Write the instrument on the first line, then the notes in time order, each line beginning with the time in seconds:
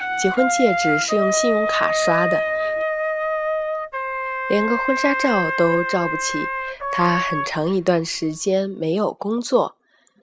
trumpet
0.00 F#5
0.36 F5
1.07 D#5
3.92 C5
6.80 C#5